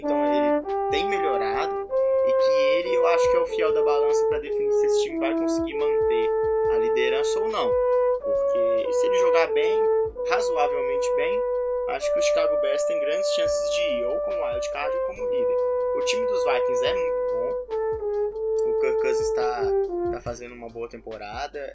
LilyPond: \new Staff \with { instrumentName = "horn" } { \time 4/4 \tempo 4 = 95 d'4 g'2 c''4~ | c''8 b'4 a'4. gis'4 | e'4 a'2. | b'4 cis''4 b'4 a'4 |
b'2. d''4~ | d''2.~ d''8 c''8 | b'1 | a'8 gis'8 a'2 g'8 f'8 | }